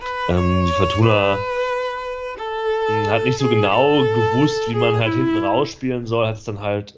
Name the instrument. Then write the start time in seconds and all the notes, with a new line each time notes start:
violin
0.00 B4
0.37 C#5
1.01 B4
2.38 A4
3.38 G#4
3.74 A4
4.73 G#4
5.04 E4